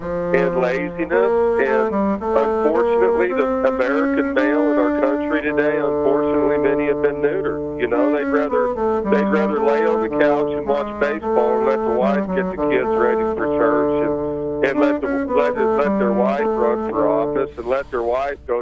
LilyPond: \new Staff \with { instrumentName = "bassoon" } { \time 4/4 \tempo 4 = 110 f2 ais4 a8 g8 | a4 ais4 c'4 cis'4 | d'2 d2~ | d2~ d8 d'8 cis'8 b8 |
a8 g4 a4 d4 gis8~ | gis8 a4. g8 fis8 d8 a8~ | a8 d2~ d8 d'8 cis'8 | b8 a8 g4 a4 d4 | }